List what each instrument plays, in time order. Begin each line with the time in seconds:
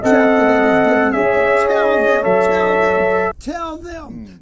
0.00 tuba C4, trombone A4, horn D#5, trumpet F#5
1.12 tuba C#4, trombone G#4, horn C#5, trumpet E5
1.68 trumpet D#5
2.22 tuba F#3, trombone A4, trumpet E5